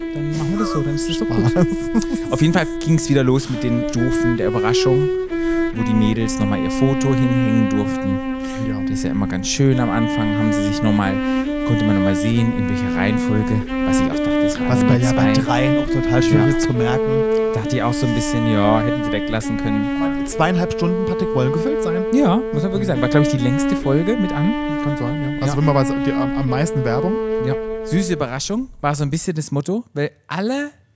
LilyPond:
\new Staff \with { instrumentName = "viola" } { \time 4/4 \tempo 4 = 68 e'1 | d'8 e'8 fis'4 e'8 b8 c'4~ | c'2. d'4~ | d'8 c'8 d'4 b4. c'8 |
d'8 b8 c'8 d'8 e'4 a4 | d'2 cis'4 a4~ | a2 d'8 cis'8 d'4~ | d'4 cis'4 a2 | }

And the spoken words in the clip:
Dann machen wir das so, dann ist das doch gut. Auf jeden Fall ging es wieder los mit den Stufen der Überraschung, wo die Mädels nochmal ihr Foto hinhängen durften. Ja. Das ist ja immer ganz schön am Anfang, haben sie sich nochmal, konnte man nochmal sehen, in welcher Reihenfolge, was ich auch dachte, es waren Was bei, nur ja bei dreien auch total schwierig Ja. ist zu merken. Dachte ich auch so ein bisschen, ja, hätten sie weglassen können. Aber zweieinhalb Stunden, Patrick, wollen gefüllt sein. Ja, muss man wirklich sagen. War, glaube ich, die längste Folge mit an. Kann sein, ja. Also Ja. wenn man was, die, am, am meisten Werbung. Ja. Süße Überraschung war so ein bisschen das Motto, weil alle